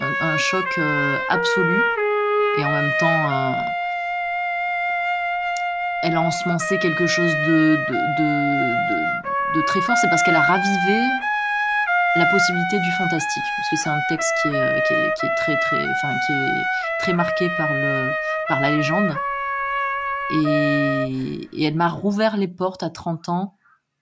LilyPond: \new Staff \with { instrumentName = "trumpet" } { \time 4/4 \tempo 4 = 91 cis''4 c''4 ais'4 gis'4 | dis''4 f''2.~ | f''2 dis''2 | f''2 cis''4 f''4 |
g''4 gis''4 f''4 fis''4 | gis''4 fis''8 e''8 dis''4 e''4 | fis''4. e''8 dis''2 | e''8 dis''8 cis''2 dis''4 | }